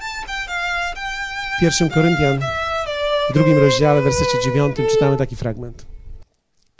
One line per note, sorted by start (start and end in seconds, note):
0.00 0.24 A5
0.27 0.47 G5
0.47 0.94 F5
0.95 1.89 G5
1.90 2.37 F5
2.40 2.86 E5
2.86 3.33 D5
3.34 3.80 C5
3.80 4.74 B4
4.75 5.23 A4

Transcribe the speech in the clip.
W pierwszym Koryntian, w drugim rozdziale, w wersecie dziewiątym, czytamy taki fragment.